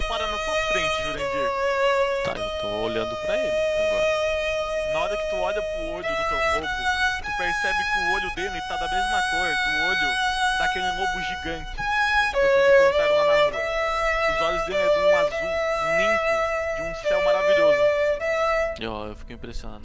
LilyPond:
\new Staff \with { instrumentName = "violin" } { \time 4/4 \tempo 4 = 102 dis''2 cis''2 | dis''1~ | dis''2~ dis''16 e''4 fis''8.~ | fis''16 gis''2 fis''4.~ fis''16~ |
fis''1 | gis''4 cis''4 d''4 e''4~ | e''4 d''4 e''2~ | e''4 d''2 e''4 | }